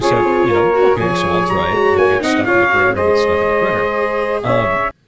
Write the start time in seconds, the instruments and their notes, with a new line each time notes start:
0.00 tuba C#4, viola F4, saxophone G#4, trumpet C#5
0.24 tuba C4
0.48 tuba A#3, saxophone A#4
0.74 viola F#4
0.95 tuba F3, viola G#4, saxophone C#5, trumpet G#5
1.48 tuba F#3, trumpet A#5
1.70 tuba G#3, viola F#4
1.97 tuba A#3, trumpet G#5
2.19 tuba C4, viola D#4, saxophone D#5, trumpet F#5
2.44 tuba C#4, viola F4, saxophone C#5, trumpet F5
2.69 viola F#4
2.94 tuba G#3, viola G#4, saxophone C5, trumpet D#5
4.43 tuba C#4, saxophone C#5, trumpet E5